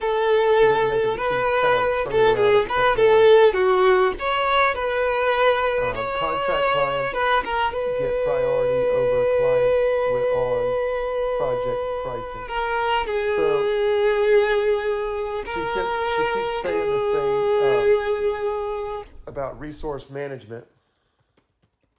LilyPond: \new Staff \with { instrumentName = "violin" } { \time 4/4 \tempo 4 = 101 a'2 b'4. a'8 | gis'8 b'8 a'4 fis'4 cis''4 | b'2 cis''2 | b'8 ais'8 b'2.~ |
b'1~ | b'4 ais'4 gis'2~ | gis'2 ais'2 | gis'1 | }